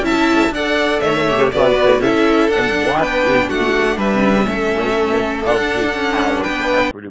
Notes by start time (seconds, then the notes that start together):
0.00 C#4 E4 E5 A5
0.50 D4 A4 D5 F#5
1.00 A3 C#5 E5
1.29 G4
1.51 B3 F#4 B4 D5
2.00 C#4 E4 A4 E5
2.48 D4 F#5
2.96 B3 B4
3.02 G5
3.48 A3 F#4 F#5
3.97 G3 B4 E5
4.44 A3 C#4 A4
5.45 D4 F#5
5.94 C#4
6.41 B3 B4 G5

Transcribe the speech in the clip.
of His glory. And then he goes on to say this and what is the exceeding greatness of his power to us who